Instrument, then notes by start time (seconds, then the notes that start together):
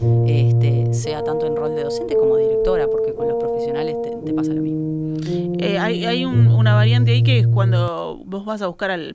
tuba
0.00 A#2
1.03 A#3
2.09 A3
3.16 A#3
4.21 D#3
5.25 F3
6.32 A#2